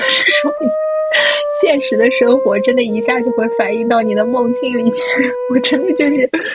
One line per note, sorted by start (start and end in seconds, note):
0.00 0.27 C5
0.30 0.57 D5
0.57 1.14 D#5
1.14 1.71 D5
1.72 2.87 C5
2.87 3.99 A#4
3.99 6.27 B4